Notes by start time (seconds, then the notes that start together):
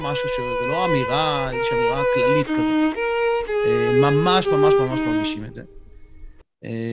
0.00 B4
1.51 A#4
1.95 B4
2.46 D#4
2.94 A#4
3.46 G#4
4.43 G4
4.90 D#4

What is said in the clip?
משהו ש... זה לא אמירה, איזושהי אמירה כללית כזאת. אה, ממש ממש ממש מרגישים את זה.